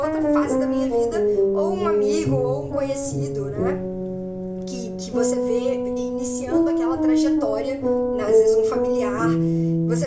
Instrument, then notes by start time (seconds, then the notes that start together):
tuba
0.02 D#4
0.23 D4
0.49 C4
0.90 A#3
1.12 G#3
1.34 G3
1.79 G#3
2.25 C#3
2.70 C#4
3.11 C#3
3.58 F#3
5.12 B3
6.50 E4
6.95 D#4
7.37 C#4
7.82 B3
8.28 A3
8.73 B3
9.19 E3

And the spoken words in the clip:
outra fase da minha vida, ou um amigo ou um conhecido, né? Que, que você vê iniciando aquela trajetória? Às vezes um familiar. Você